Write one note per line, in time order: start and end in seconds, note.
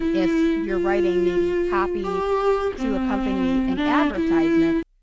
0.00 0.67 E4
0.67 2.03 F4
2.03 2.72 G4
2.77 3.76 C4
3.76 4.11 D4
4.16 4.83 E4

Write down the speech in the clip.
if you're writing maybe copy to accompany an advertisement,